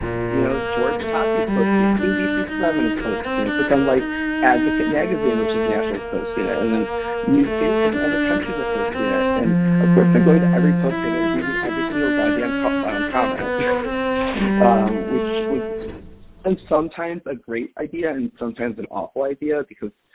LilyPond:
\new Staff \with { instrumentName = "cello" } { \time 4/4 \tempo 4 = 121 ais,4 ais4 a4 g4 | d'4 dis'4 ais8 c'8 d'8 ais8 | dis'2 a2 | ais2. a4 |
d'4 ais4 c'4 f4~ | f2 e'4 f'8 e'8 | d'4 cis'4 d'8 c'8 b4 | c'4 g4 a2 | }